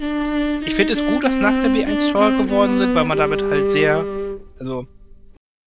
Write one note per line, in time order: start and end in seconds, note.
0.00 0.62 D4
0.62 0.93 D#4
0.94 1.22 D4
1.22 1.85 C4
1.86 2.16 D4
2.16 2.47 C4
2.48 3.11 B3
3.11 4.36 G3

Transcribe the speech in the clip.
ich finde es gut, dass nackte B1 teuer geworden sind, weil man damit halt sehr, also,